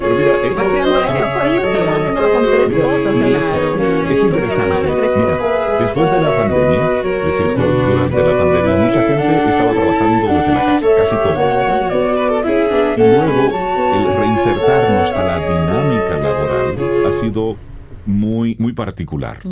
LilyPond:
<<
  \new Staff \with { instrumentName = "flute" } { \time 4/4 \tempo 4 = 111 cis''4. dis''8 e''4 dis''4~ | dis''4 cis''2.~ | cis''4 dis''4 e''4 fis''8 e''8 | dis''4 cis''4 b'4 d''4 |
e''4 fis''4 a''4 fis''4 | e''4 fis''4 d''4 e''4 | fis''8 gis''8 a''4 gis''4 fis''4 | e''8 dis''2~ dis''8 cis''4 | }
  \new Staff \with { instrumentName = "violin" } { \time 4/4 gis'4 ais'8 c''8 cis''2 | c''4 gis'2 fis'8 gis'8 | ais'4 b'2 cis''4 | b'4 ais'4 fis'4 b'4~ |
b'8 a'2. b'8 | cis''2~ cis''8 b'16 a'16 gis'4 | a'8 b'8 cis''2.~ | cis''2 c''4 gis'4 | }
  \new Staff \with { instrumentName = "viola" } { \time 4/4 f'4 fis'4 gis'4 a'4 | gis'8 fis'8 e'4. dis'8 cis'4 | fis'2 gis'4 fis'4~ | fis'2 d'4 fis'4 |
e'4 d'4 e'4 d'4 | a'8 g'8 fis'2 e'8 d'8 | cis'4 fis'4. f'8 a'4 | gis'4 a'4 gis'8 fis'8 f'4 | }
  \new Staff \with { instrumentName = "tuba" } { \time 4/4 cis'4 fis4 cis4 fis4 | gis4 cis4 cis'8 b8 ais8 gis8 | fis4 b4 ais8 gis8 ais4 | b4 fis4 b,4 b4 |
cis'4 d'4 cis'4 d'4 | a4 ais4 b4 cis'8 b8 | a8 gis8 fis8 b8 cis'4 a8 b8 | cis'4 fis4 gis4 cis4 | }
>>